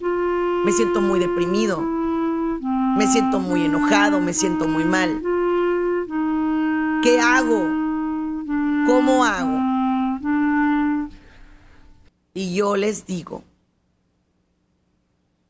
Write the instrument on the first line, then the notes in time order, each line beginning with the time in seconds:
clarinet
0.00 F4
1.74 E4
2.59 C4
3.44 D4
4.34 D#4
5.21 F4
6.06 D#4
8.44 D4
9.36 C4
10.20 D4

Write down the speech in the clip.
me siento muy deprimido, me siento muy enojado, me siento muy mal. ¿Qué hago? ¿Cómo hago? Y yo les digo,